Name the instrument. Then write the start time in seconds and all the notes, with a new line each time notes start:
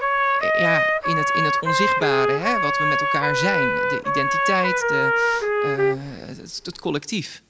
trumpet
0.00 C#5
0.40 D#5
1.03 C#5
1.65 C5
2.01 G#4
2.42 C#5
3.21 B4
4.04 C#5
4.63 B4
4.81 A#4
5.41 G#4
5.77 G4